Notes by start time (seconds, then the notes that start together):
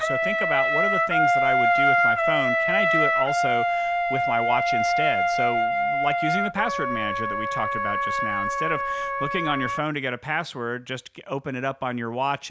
0.00 E5
1.10 F5
2.16 E5
3.26 F5
6.56 C#5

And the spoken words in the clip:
So think about what are the things that I would do with my phone? Can I do it also with my watch instead. So, like using the password manager that we talked about just now, instead of looking on your phone to get a password, just open it up on your watch